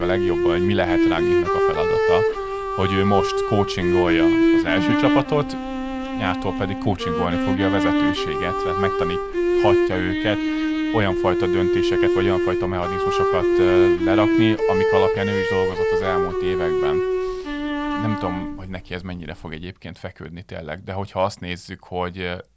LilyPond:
\new Staff \with { instrumentName = "viola" } { \time 4/4 \tempo 4 = 103 f'4. e'8 f'8 g'8 a'4 | g'2~ g'8 f'8 e'4 | d'4 c'2. | ais8 c'8 d'4 g'2 |
f'4 dis'2 f'4~ | f'2 g'4 f'4 | e'4 a'4 ais'4 a'8 g'8 | fis'2 d'2 | }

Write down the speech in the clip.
a legjobban, hogy mi lehet Rágnyitnak a feladata, hogy ő most coachingolja az első uh-huh. csapatot, nyártól pedig coachingolni fogja a vezetőséget, tehát megtaníthatja őket, olyan fajta döntéseket, vagy olyan fajta mechanizmusokat lerakni, amik alapján ő is dolgozott az elmúlt években. Nem tudom, hogy neki ez mennyire fog egyébként feküdni tényleg, de hogyha azt nézzük, hogy